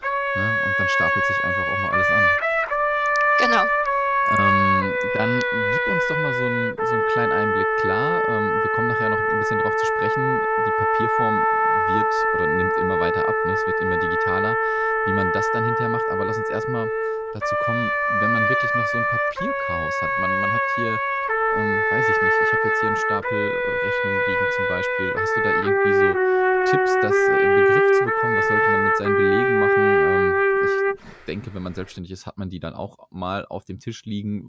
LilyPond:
\new Staff \with { instrumentName = "trumpet" } { \time 4/4 \tempo 4 = 62 cis''2 d''8 e''16 d''4~ d''16 | cis''4 b'2 a'4~ | a'1~ | a'1~ |
a'2 d''2 | cis''2 a'2 | b'2 a'8 g'8 fis'4 | g'4 a'4 g'2 | }